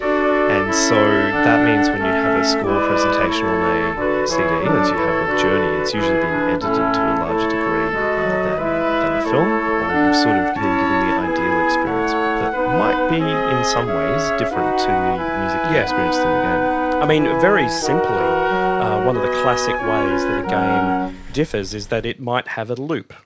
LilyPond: <<
  \new Staff \with { instrumentName = "flute" } { \time 4/4 \tempo 4 = 91 d''4 e''4 fis''4 e''4 | d''4 cis''4 b'8 cis''8 d''8 cis''8 | b'2 a'4 cis''4 | dis''4 e''4 cis''4 fis''4 |
a''4 gis''4 fis''2 | gis''4 e''4 fis''4 gis''4 | fis''2 gis''4 fis''4~ | fis''4 gis''2 fis''4 | }
  \new Staff \with { instrumentName = "oboe" } { \time 4/4 a'1 | b'4 a'4. gis'8 a'4~ | a'4 gis'4 e'4 a'4~ | a'4 b'4 a'2 |
cis''4 gis'4 cis''4 b'4 | dis''4 cis''4 b'2~ | b'2. ais'4~ | ais'4 dis''4 cis''8 b'8 ais'4 | }
  \new Staff \with { instrumentName = "clarinet" } { \time 4/4 fis'4 e'4 d'4 cis'4 | e'2 fis'8 e'8 d'8 e'8 | fis'4 e'8 d'8 cis'4 e'4 | fis'4 e'2 d'4 |
e'2. dis'4 | gis'2 fis'4 e'4 | dis'2 e'4 fis'4~ | fis'2 f'4 cis'4 | }
  \new Staff \with { instrumentName = "bassoon" } { \time 4/4 d'4 cis'4 d'4 a4 | gis4 a4 d8 e8 fis8 e8 | d4 e4 a,4 a4 | gis8 fis8 gis4 a4 d'4 |
cis'4 b4 a4 b4 | c'4 cis'4 dis'4 e'4 | b2 e4 dis8 e8 | fis4 b4 cis'4 fis4 | }
>>